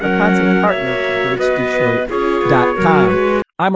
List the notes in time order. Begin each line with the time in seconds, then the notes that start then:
0.00 F#3 C#4 A#4 F#5
0.67 A#3 F#4 C#5 E5
1.38 B3 B4 D#5
2.08 C#4 F4 G#4 C#5
2.41 B3
2.75 F#3 F#4 A#4
3.06 G#3 B4